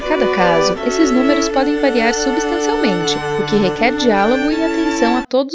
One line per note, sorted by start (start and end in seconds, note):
0.00 0.76 B3
0.00 0.38 F#4
0.00 0.74 B4
0.00 0.75 D5
0.38 0.75 G4
0.74 1.50 C#4
0.74 1.14 F#4
0.74 5.24 A4
0.74 1.52 E5
1.14 1.51 E4
1.50 3.00 D4
1.50 4.49 D4
1.50 4.15 F#5
3.01 3.76 D3
3.77 4.51 D4
4.15 4.51 G5
4.49 5.25 C#4
4.49 5.24 E4
4.49 5.25 A5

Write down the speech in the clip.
cada caso, esses números podem variar substancialmente, o que requer diálogo e atenção a todos